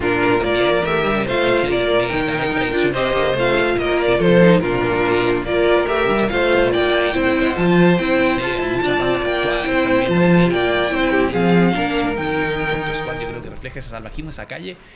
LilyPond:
<<
  \new Staff \with { instrumentName = "violin" } { \time 4/4 \tempo 4 = 143 ais'4 d''4 e''4 f''4 | d''4 g''2 dis''4 | f''4 dis''8 d''8 c''4 ais'4~ | ais'4 d''4 e''4 f''4 |
g''2 a''4 g''4 | a''2 g''2 | a''4 g''2 f''4~ | f''4 g''2. | }
  \new Staff \with { instrumentName = "violin" } { \time 4/4 f'4 ais'2 c''4 | ais'2. c''4~ | c''4 ais'4 a'4 f'4~ | f'4 ais'2 c''4 |
d''4 c''2.~ | c''4 d''2 c''4~ | c''4 d''4 c''8 g'8 gis'4 | ais'1 | }
  \new Staff \with { instrumentName = "viola" } { \time 4/4 d'4 f'4 g'4 f'4~ | f'4 dis'4. f'8 g'4 | f'2~ f'8 dis'8 d'4~ | d'4 f'4 g'4 f'4~ |
f'4 e'4 f'4 e'4 | f'2. e'4 | f'2 e'4 c'4 | d'4 dis'2. | }
  \new Staff \with { instrumentName = "cello" } { \time 4/4 ais,4 ais4 a8 g8 a4 | ais4 dis4 dis'8 d'8 c'8 ais8 | a4 ais4 f4 ais,4~ | ais,4 ais4 a8 g8 a4 |
ais4 c'4 f4 c'4 | f'8 e'8 d'8 c'8 ais4 c'4 | f4 ais4 c'4 f4 | ais4 dis2. | }
>>